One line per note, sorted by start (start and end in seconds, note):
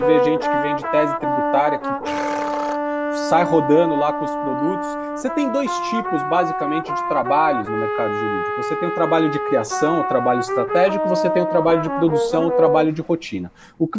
0.00 0.40 B3
0.41 0.81 D4
0.82 1.21 E4
1.21 1.80 D4
1.80 2.00 C#4
2.03 5.25 D4
5.25 5.65 E4
5.66 6.04 F4
6.04 6.84 F#4
6.87 7.25 F4
7.25 7.65 F#4
7.65 9.66 G#4
9.70 10.47 F#4
10.47 10.67 G4
10.68 10.87 G#4
10.87 11.68 D#4
11.70 11.85 E4
11.85 12.05 C#4
12.09 12.29 A#3
12.29 12.38 B3
12.38 12.46 C#4
12.46 12.86 B3